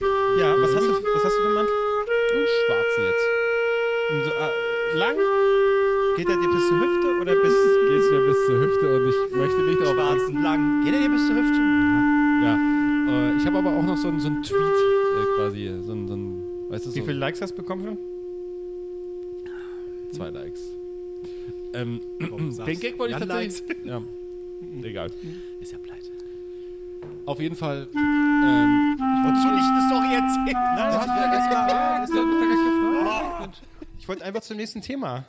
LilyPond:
\new Staff \with { instrumentName = "clarinet" } { \time 4/4 \tempo 4 = 58 g'4 gis'4 ais'2~ | ais'4 g'4 f'4 g'4~ | g'4 fis'4 d'2~ | d'2 g'4 f'4~ |
f'1~ | f'1~ | f'2. d'4 | c'4. b16 a16 b4 e'4 | }